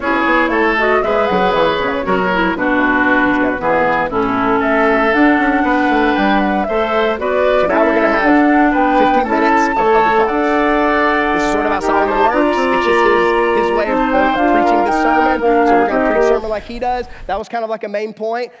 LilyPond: <<
  \new Staff \with { instrumentName = "flute" } { \time 4/4 \tempo 4 = 117 cis''4. dis''8 e''8 fis''8 cis''4~ | cis''4 b'2. | a'4 e''4 fis''2 | g''8 fis''8 e''4 d''4 e''4 |
fis''4 g''4 a''2 | fis''2. g''8 a''8 | ais''2. a''8 g''8 | f''4 g''4 f''4 dis''4 | }
  \new Staff \with { instrumentName = "oboe" } { \time 4/4 gis'4 a'4 b'2 | ais'4 fis'2 gis'4 | e'4 a'2 b'4~ | b'4 c''4 b'4 a'4~ |
a'4 b'4 a'4 cis''4 | d''2. ais'8 c''8 | d''2. c''4~ | c''8 ais'2 gis'8 g'4 | }
  \new Staff \with { instrumentName = "clarinet" } { \time 4/4 e'4. fis'8 gis'2 | fis'8 e'8 d'2 b4 | cis'2 d'2~ | d'4 a'4 fis'4 e'4 |
d'2 e'4 a'4~ | a'2. g'4 | f'2. dis'4 | f'4 dis'4 d'4 dis'8 g'8 | }
  \new Staff \with { instrumentName = "bassoon" } { \time 4/4 cis'8 b8 a4 gis8 fis8 e8 cis8 | fis4 b,2 e4 | a,4 a4 d'8 cis'8 b8 a8 | g4 a4 b4 cis'4 |
d'4 b4 cis'4 a4 | d'2. dis'4 | d'8 c'8 ais2 c'4 | d'4 dis'4 ais4 c'8 ais8 | }
>>